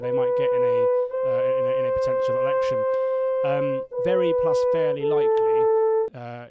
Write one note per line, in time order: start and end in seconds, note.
0.00 1.10 B4
1.10 3.88 C5
3.91 4.99 B4
4.99 6.08 A4